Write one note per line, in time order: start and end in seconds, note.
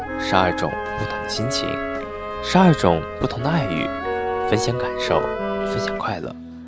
0.00 0.69 C4
0.00 0.68 D#4
0.00 0.67 G#4
0.00 1.35 G#5
0.68 1.36 G#3
0.68 4.01 G#4
0.68 1.35 C5
1.35 2.02 C#4
1.35 2.00 C#5
1.35 2.01 E5
2.00 3.35 G#3
2.00 3.33 C5
2.00 3.34 D#5
3.37 4.02 C#4
3.37 4.69 C#5
3.37 4.00 E5
4.00 4.69 A#3
4.00 5.34 F#4
4.00 4.66 F#5
4.69 5.04 B3
4.69 6.00 B4
4.69 5.34 D#5
5.04 5.37 A3
5.34 6.00 G3
5.34 6.00 G4
5.34 6.00 E5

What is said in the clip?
十二种不同的心情，十二种不同的爱语，分享感受，分享快乐。